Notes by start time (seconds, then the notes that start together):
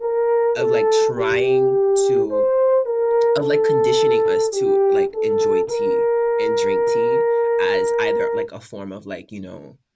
0.00 A#4
0.57 A4
1.15 G4
2.29 C5
2.85 A#4
3.40 A4
4.52 G4
5.13 A4
5.68 A#4